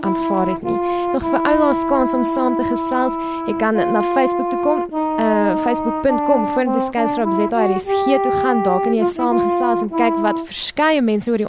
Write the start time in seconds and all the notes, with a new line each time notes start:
0.00 E4
0.59 F4
1.18 E4
3.69 F4
4.88 D#4
6.05 D4
6.62 C4
6.94 D4
7.21 E4
7.52 F#4
7.83 G4
8.96 F4
9.14 E4
9.27 F4
9.88 E4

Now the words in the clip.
aanvaar het nie. Nog vir oulaas kans om saam te gesels, jy kan na Facebook toe kom uh facebook.com vorentoe skynstrap ZRSG toe gaan daar kan jy saamgesels en kyk wat verskeie mense oor die